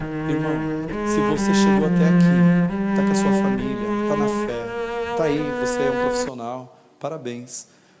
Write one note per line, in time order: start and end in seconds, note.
0.00 0.88 D#3
0.91 1.36 G#3
1.37 1.82 G3
1.82 2.69 F3
2.69 3.58 G3
3.59 4.49 G#3
4.49 5.37 A#3
5.37 6.26 B3